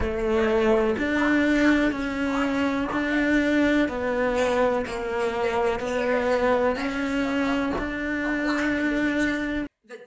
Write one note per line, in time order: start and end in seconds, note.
0.00 0.96 A3
0.98 1.91 D4
1.91 2.88 C#4
2.92 3.88 D4
3.88 4.85 B3
4.86 5.79 A#3
5.79 6.75 B3
6.75 7.72 C#4
7.78 9.67 D4